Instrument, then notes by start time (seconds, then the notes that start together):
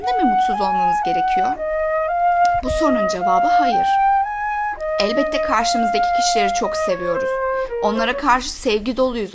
flute
0.00 F#5
0.53 G#5
1.02 F#5
1.55 D#5
2.08 F5
2.63 D#5
3.19 F5
3.71 G5
4.22 G#5
4.76 D#5
5.57 F5
6.63 D#5
6.89 C#5
7.14 C5
7.68 A#4
7.94 C5
8.10 C#5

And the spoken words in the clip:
de mi mutsuz olmamız gerekiyor? Bu sorunun cevabı hayır. Elbette karşımızdaki kişileri çok seviyoruz. Onlara karşı sevgi doluyuz.